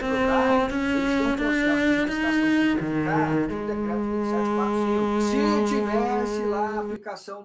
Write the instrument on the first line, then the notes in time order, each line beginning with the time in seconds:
cello
0.00 C4
0.70 C#4
1.38 D4
2.07 D#4
2.80 D#3
3.49 G#3